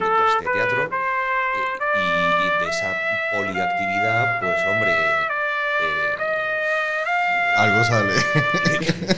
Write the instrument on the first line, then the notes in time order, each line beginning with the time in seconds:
trumpet
0.00 A4
0.45 B4
0.91 C5
1.79 D5
2.65 E5
3.53 F5
4.41 E5
5.29 D5
6.18 D#5
7.05 F5
7.91 D5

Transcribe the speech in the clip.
De clases de teatro. Eh, y, de esa poliactividad, pues hombre, eh, algo sale.